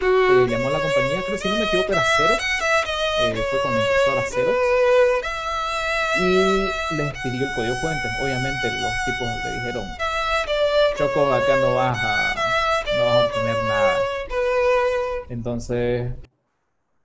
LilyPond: \new Staff \with { instrumentName = "violin" } { \time 4/4 \tempo 4 = 126 fis'4 cis''2 dis''4 | e''4 fis''8 e''8 dis''4 cis''4~ | cis''4 b'2 e''4~ | e''2. fis''4~ |
fis''1~ | fis''4 e''4 d''4 cis''4~ | cis''4 fis''4 e''4 d''4 | cis''2 b'2 | }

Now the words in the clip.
eh, llamó a la compañía, creo si no me equivoco era Xerox, eh, fue con la impresora Xerox, y les pidió el código fuente. Obviamente los tipos le dijeron, Choco, acá no vas a, no vas a obtener nada. Entonces,